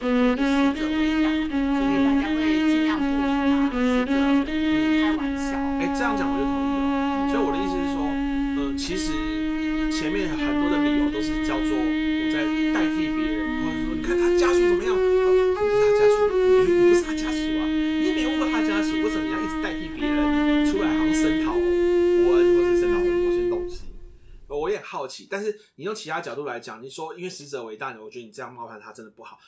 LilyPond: \new Staff \with { instrumentName = "viola" } { \time 4/4 \tempo 4 = 81 b8 cis'8 dis'4 cis'4 dis'4 | cis'4 b8 cis'8 dis'4 cis'4~ | cis'1 | dis'2 d'4 dis'4~ |
dis'2. f'4 | fis'4 gis'4 fis'8 f'8 dis'4~ | dis'2. d'4 | dis'4 f'2. | }